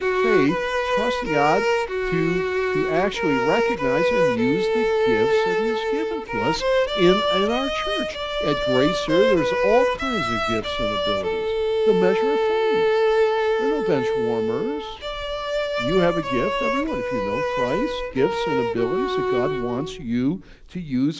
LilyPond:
\new Staff \with { instrumentName = "violin" } { \time 4/4 \tempo 4 = 96 fis'8. b'4~ b'16 ais'4 fis'4~ | fis'4 ais'4 b'4 a'4~ | a'2 ais'8 c''8 d''4 | dis''4 d''4. c''8 b'4 |
e''4 d''4 a'2~ | a'1 | d''2 cis''4 b'4~ | b'4 ais'4 fis'2 | }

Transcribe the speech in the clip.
faith, trusting God to, to actually recognize and use the gifts that he has given to us in, in our church. At Grace here, there's all kinds of gifts and abilities. The measure of faith. There are no bench warmers. You have a gift, everyone, if you know Christ, gifts and abilities that God wants you to use